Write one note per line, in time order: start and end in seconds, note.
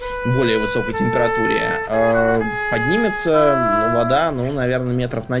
0.00 0.92 B4
0.92 1.87 A4
1.92 2.13 G#4
2.13 2.37 F#4
2.39 3.31 G#4
3.31 4.26 E4